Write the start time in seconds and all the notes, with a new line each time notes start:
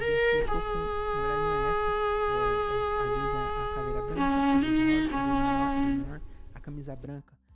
0.00 A#4
0.47 G#4
4.16 C#4
4.62 D#4
5.11 C#4